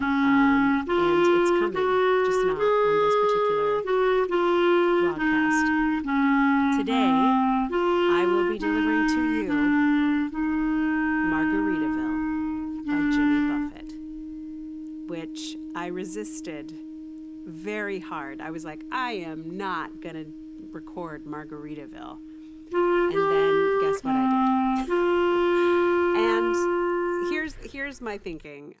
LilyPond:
\new Staff \with { instrumentName = "clarinet" } { \time 4/4 \tempo 4 = 70 cis'4 f'4 fis'4 gis'4~ | gis'8 fis'8 f'4 dis'4 cis'4 | c'4 f'4 dis'4 d'4 | dis'2. d'4 |
dis'1~ | dis'1~ | dis'2~ dis'8 f'8 g'4 | c'4 f'2. | }